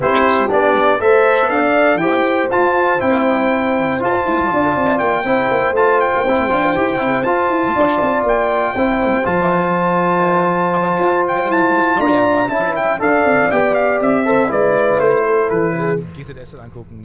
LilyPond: <<
  \new Staff \with { instrumentName = "trumpet" } { \time 4/4 \tempo 4 = 120 c''4 d''4 e''4 f''4 | g''4 a''4 g''2 | a''2 g''4. a''8 | g''2~ g''8 a''4.~ |
a''8 g''2 a''4.~ | a''2~ a''8 g''8 a''4 | ais''4 a''8 g''8 f''4 g''8 f''8 | e''4 d''4 c''4 b'4 | }
  \new Staff \with { instrumentName = "horn" } { \time 4/4 g'2 c''4 d''4 | c''1~ | c''4 d''4. c''4.~ | c''2.~ c''8 d''8~ |
d''4. c''2~ c''8~ | c''1 | d''4 e''4 d''2~ | d''8 c''8 b'4. a'4 gis'8 | }
  \new Staff \with { instrumentName = "trombone" } { \time 4/4 e'4 d'4 a'2 | g'4 f'4 e'2 | f'2~ f'8 e'4 f'8~ | f'8 e'8 f'8 g'8 e'8 f'4.~ |
f'4. e'4 f'4.~ | f'1~ | f'4 e'4 a'4 g'4~ | g'8 a'8 e'2. | }
  \new Staff \with { instrumentName = "tuba" } { \time 4/4 c'4 b4 a4 d'4 | e'4 f'4 c'2 | f'8 e'8 d'8 c'8 ais8 c'8 ais8 a8~ | a16 ais16 c'8 d'8 e'8 c'8 f'8 e'8 d'8 |
c'8 ais4 c'4 f4.~ | f2 f'4 e'4 | d'4 cis'4 d'8 c'8 b4 | c'4 gis4 a4 e4 | }
>>